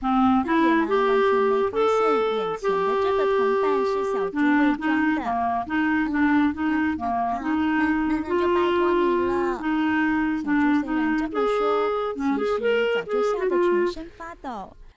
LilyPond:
\new Staff \with { instrumentName = "clarinet" } { \time 4/4 \tempo 4 = 138 c'4 e'4 g'2 | a'2 g'2~ | g'2 d'4 dis'4 | ais4 dis'4 d'4 dis'4 |
ais4 dis'2 f'4~ | f'2 dis'2 | d'4 dis'4 gis'2 | cis'8 gis'8 ais'4 gis'8. fis'16 f'4 | }